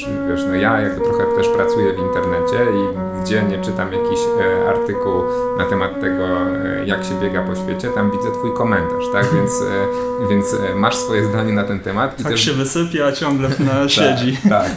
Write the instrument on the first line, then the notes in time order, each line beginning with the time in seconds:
bassoon
0.00 C#4
0.97 A#3
1.94 B3
2.94 F#3
3.91 A#3
4.90 B3
5.89 C#4
6.88 F#3
7.84 B3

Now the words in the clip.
wiesz, no ja jakby trochę też pracuję w internecie i gdzie nie czytam jakiś e, artykuł na temat tego, jak się biega po świecie, tam widzę twój komentarz, tak? Więc, więc masz swoje zdanie na ten temat. I tak też... się wysypia, ciągle na siedzi tak, tak.